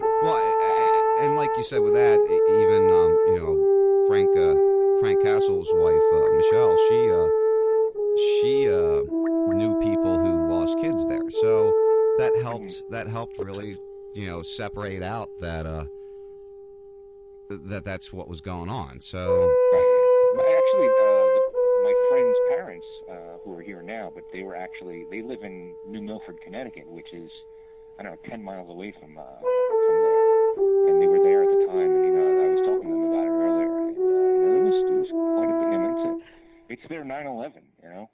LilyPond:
\new Staff \with { instrumentName = "horn" } { \time 4/4 \tempo 4 = 53 a'4. gis'8 a'4 g'4~ | g'4 a'2 gis'4 | e'2 a'4 g'4~ | g'1~ |
g'4 b'4 c''4 b'4 | a'1~ | a'2 b'16 a'8. g'4 | fis'4 e'4 fis'4 e'4 | }